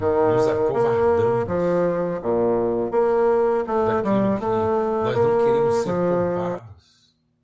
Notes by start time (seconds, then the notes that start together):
0.00 D#3
0.73 A#3
1.47 F3
2.22 A#2
2.91 A#3
3.66 A3
4.03 G3
4.40 A3
5.13 A#3
5.85 F3